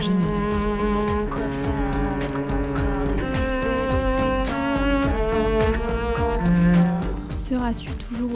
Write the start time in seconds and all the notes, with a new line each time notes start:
0.00 G#3
1.26 C#3
3.21 C4
4.50 C#4
5.10 A3
5.75 A#3
6.39 F3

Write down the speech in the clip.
j'ai mes règles? Quoi faire avec mon corps Les visser, des vitons au talent pour le confort? Seras-tu toujours